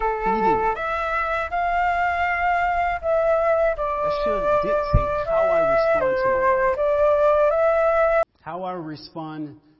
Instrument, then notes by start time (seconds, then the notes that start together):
flute
0.00 A4
0.75 E5
1.50 F5
3.01 E5
3.76 D5
5.25 E5
6.00 C5
6.75 D5
7.50 E5